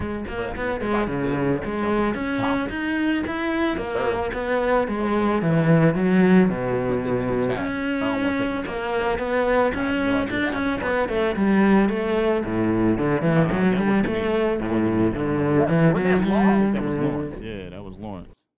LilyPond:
\new Staff \with { instrumentName = "cello" } { \time 4/4 \tempo 4 = 111 gis8 ais8 b8 gis8 cis4 gis4 | cis'4 dis'4 e'4 ais4 | b4 gis4 e4 fis4 | b,2 cis'2 |
ais4 b4 cis'4 d'8 cis'8 | b8 a8 g4 a4 a,4 | d8 e8 fis8 g8 a4 a,4 | d4 e8 fis8 g4 d4 | }